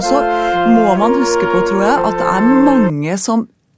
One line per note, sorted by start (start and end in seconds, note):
0.00 0.51 A3
0.00 2.44 F4
0.00 0.98 C5
0.00 0.96 F5
0.52 0.99 F3
0.96 1.95 A#3
0.96 1.94 A#4
0.96 1.93 C#5
1.94 2.90 F3
1.94 2.90 A4
1.94 2.90 C5
2.44 2.90 D#4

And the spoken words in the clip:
Og så må man huske på, tror jeg, at det er mange som